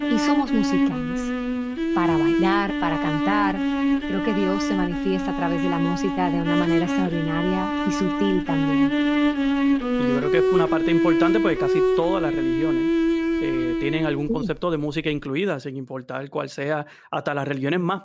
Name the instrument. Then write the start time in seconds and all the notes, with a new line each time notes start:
viola
0.00 D4
0.47 C#4
0.91 B3
1.77 E4
2.66 D4
3.54 C#4
4.01 D4
4.90 C#4
6.45 D4
6.65 E4
6.84 C#4
7.12 D4
8.45 C#4
8.90 D4
9.33 C#4
9.80 B3
10.22 F#4
10.67 E4
11.55 F#4
12.04 E4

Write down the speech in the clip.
Y somos musicales para bailar, para cantar. Creo que Dios se manifiesta a través de la música de una manera extraordinaria y sutil también. Y yo creo que es una parte importante porque casi todas las religiones eh, tienen algún concepto de música incluida, sin importar cuál sea, hasta las religiones más